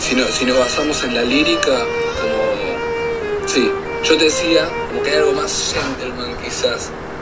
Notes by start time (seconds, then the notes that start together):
0.00 D#5
1.29 D5
1.71 A#4
2.13 C5
2.57 A#4
3.21 G#4
3.40 G4
3.85 A#4
4.28 C5
4.67 A#4
4.91 G#4
5.09 G4